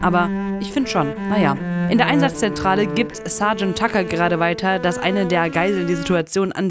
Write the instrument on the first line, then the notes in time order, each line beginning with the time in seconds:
cello
0.00 G3
0.82 A3
1.17 G3
1.58 F3
1.95 E3
2.32 D3
3.13 A3
4.68 B3
5.45 C#4